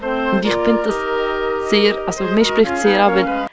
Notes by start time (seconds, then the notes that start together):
0.00 A3 C4 C5
0.42 A#3 F4 A#4 D5
0.85 D#3 G4 D#5
2.16 G#3 G#4 C5
2.39 F#4 A#4
2.62 C#4 F4 G#4 F5
2.81 B3 D#4
3.04 A#3 C#4 C#5
3.25 G#3 B4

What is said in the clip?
Und ich finde das sehr, also mir spricht sehr an, weil